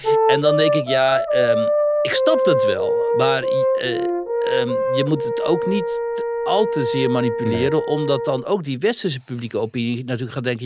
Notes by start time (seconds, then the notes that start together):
0.04 A4
0.42 D5
0.86 E5
1.27 D5
2.12 C5
2.75 A#4
3.40 C5
3.84 F4
4.26 A#4
4.67 C5
5.07 A#4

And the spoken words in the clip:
En dan denk ik, ja, um, ik snap dat wel. Maar uh, um, je moet het ook niet al te zeer manipuleren. Nee. Omdat dan ook die westerse publieke opinie natuurlijk gaat denken.